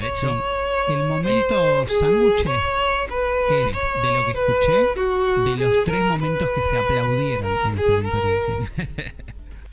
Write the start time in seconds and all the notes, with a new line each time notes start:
0.00 C#5
1.23 C5
1.88 G#4
2.45 C#5
3.10 B4
3.73 C#5
4.34 B4
4.95 F#4
5.58 G#4
5.87 A#4
6.20 B4
7.42 A#4
7.77 G#4
8.04 A#4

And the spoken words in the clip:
De hecho, Sí. El momento sándwiches es, Eh, de lo que escuché, de los tres momentos que se aplaudieron en esta conferencia.